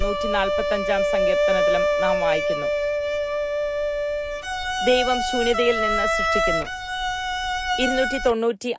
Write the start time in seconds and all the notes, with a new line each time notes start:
0.00 D5
4.42 F#5
5.53 E5
6.65 F#5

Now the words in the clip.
നൂറ്റി നാൽപ്പത്തഞ്ചാം സങ്കീർത്തനത്തിലും നാം വായിക്കുന്നു. ദൈവം ശൂന്യതയിൽ നിന്ന് സൃഷ്ടിക്കുന്നു. ഇരുന്നൂറ്റി തൊണ്ണൂറ്റി